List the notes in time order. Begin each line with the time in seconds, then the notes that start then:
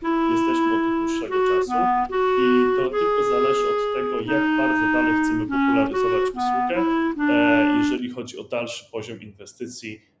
0.02 E4
1.27 F#4
1.66 B3
2.09 F#4
2.89 G#4
4.24 D#4
5.47 C#4
5.90 F#4
6.32 B3
6.72 E4
7.15 D4